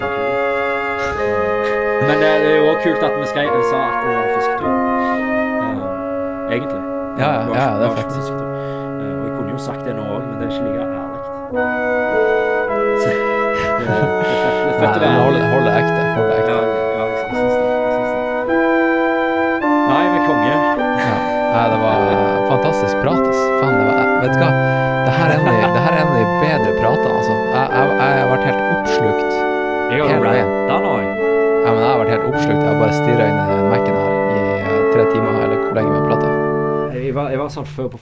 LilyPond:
<<
  \new Staff \with { instrumentName = "trumpet" } { \time 4/4 \tempo 4 = 52 f''4 dis''2 cis''4 | dis''4 e''2.~ | e''2 fis''4 e''4 | fis''4 gis''4 fis''2 |
g''4 a''4 g''2 | e''8 f''8 g''4 a''2 | g''4 fis''4 e''2 | fis''4 e''2 d''4 | }
  \new Staff \with { instrumentName = "horn" } { \time 4/4 cis''4 c''2 ais'4 | gis'1~ | gis'2 b'2 | a'4 gis'4 cis''4 b'4~ |
b'4 d''2 b'4 | g'4 c''2. | b'4 fis'4 b'4 a'4~ | a'4 b'4 a'8 g'8 fis'4 | }
  \new Staff \with { instrumentName = "trombone" } { \time 4/4 gis'2. f'8 fis'8 | f'8 dis'8 cis'2.~ | cis'2 dis'4 e'4 | dis'4 e'2 dis'4 |
e'4 f'4 d'2 | c'8 d'8 e'4 f'4 a4 | d'2. cis'4 | d'2 cis'4 a4 | }
  \new Staff \with { instrumentName = "tuba" } { \time 4/4 cis'4 gis2 ais4 | c'4 cis'2 cis4~ | cis4 cis'4 b8 a8 gis4 | fis4 e4 a4 b4 |
e'4 d'4 b4 g4 | c'4 c4 f4 fis4 | g4 a4 g4 a4 | d4 g4 a4 d4 | }
>>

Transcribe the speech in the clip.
bare kul. Eh, men det er jo også kult at vi skrev, sa at vi var fisketurer. fisketur. Eh, egentlig. Ja, ja, var ja, det er fett. Eh, og jeg kunne jo sagt det nå òg, men det er ikke like ærlig. Det, det er fett, det er fett Nei, å være ærlig. Hold det ekte. Hold det ekte. Ja, ja jeg, jeg syns det. Jeg syns det. Nei, men konge. Ja. Nei, det var fantastisk prat, ass. Faen, det var Vet du hva? Det her er en av de, en av de bedre pratene, altså. Jeg, jeg, jeg har vært helt oppslukt. Jeg har ranta nå, jeg. Ja, men jeg har vært helt oppslukt. Jeg har bare stirra inn i Mac-en her i eh, tre timer, ja. eller hvor lenge vi har prata. Jeg var, jeg var sånn før på